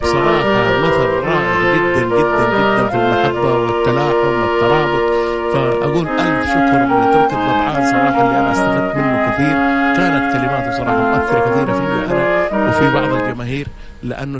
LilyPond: <<
  \new Staff \with { instrumentName = "flute" } { \time 4/4 \tempo 4 = 144 d''2 c''2~ | c''4 d''4 dis''4 f''4 | d''1~ | d''2~ d''8 dis''4 f''8~ |
f''8 g''4 gis''4 f''4.~ | f''8 dis''2 f''4.~ | f''2. cis''4~ | cis''4 d''4 dis''4 c''4 | }
  \new Staff \with { instrumentName = "oboe" } { \time 4/4 ais'2. a'4~ | a'4 ais'2 c''4 | ais'1~ | ais'2~ ais'8 gis'4.~ |
gis'8 ais'4 c''4 gis'4 ais'8~ | ais'4. gis'2~ gis'8~ | gis'2 f'2 | ais'4 gis'4 ais'4. gis'8 | }
  \new Staff \with { instrumentName = "clarinet" } { \time 4/4 f'4 g'2 f'4~ | f'2 g'4 f'4~ | f'1~ | f'2~ f'8 dis'4 cis'8~ |
cis'4. dis'4 cis'4.~ | cis'4. c'4 cis'4.~ | cis'2 c'4 ais8 c'8 | cis'8 dis'8 f'4 dis'2 | }
  \new Staff \with { instrumentName = "bassoon" } { \time 4/4 ais8 a8 g8 f8 e4 f4~ | f4 ais8 a8 g4 a4 | ais1~ | ais2~ ais8 c'4 cis'8~ |
cis'8 ais4 gis4 cis'8 c'8 ais8 | gis8 fis4 gis4 cis4.~ | cis4 cis'4 a4 ais4 | fis4 f4 g8 dis8 gis4 | }
>>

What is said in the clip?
صراحة مثل رائع جدا جدا جدا في المحبة والتلاحم والترابط. فأقول ألف شكر لتركي الضبعان صراحة اللي أنا استفدت منه كثير. كانت كلماته صراحة مؤثرة كثيرة في أنا وفي بعض الجماهير لأنه